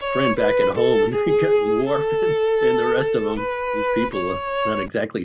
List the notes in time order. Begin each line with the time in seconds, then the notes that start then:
0.00 C#5
0.36 B4
0.74 A4
1.12 G#4
1.86 A4
3.36 B4
4.12 C#5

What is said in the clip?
friend back at home and gotten Worf and, and the rest of them. These people are not exactly